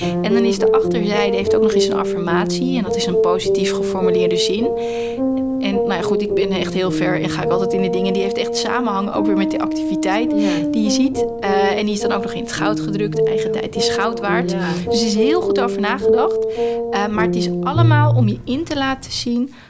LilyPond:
\new Staff \with { instrumentName = "tuba" } { \time 4/4 \tempo 4 = 105 f8 g8 a8 f8 ais8 a8 g4 | f4 ais8 a8 g4 a4 | ais4 c'4 ais8 gis8 g8 f8 | dis4 ais2. |
dis'2 d'4 c'8 ais8 | gis4 ais4 dis4 a4 | ais4 f4 ais8 a8 g4 | a4 ais4 f4 ais,4 | }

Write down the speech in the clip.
En dan is de achterzijde heeft ook nog eens een affirmatie. En dat is een positief geformuleerde zin. En nou ja, goed, ik ben echt heel ver en ga ik altijd in de dingen. Die heeft echt samenhang ook weer met die activiteit Ja. die je ziet. Eh, en die is dan ook nog in het goud gedrukt. Eigen tijd is goud waard. Ja. Dus er is heel goed over nagedacht. Eh, maar het is allemaal om je in te laten zien...